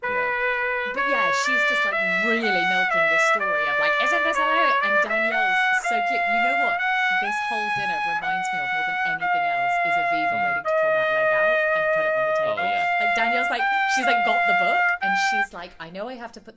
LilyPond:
\new Staff \with { instrumentName = "trumpet" } { \time 4/4 \tempo 4 = 124 b'2 cis''4 d''4 | e''4 fis''4 e''4 d''4~ | d''4 cis''4 d''8 e''8 fis''4 | f''2 fis''4 gis''4~ |
gis''4 fis''2 f''4~ | f''2 dis''2~ | dis''2 f''2 | g''4 f''2 g''4 | }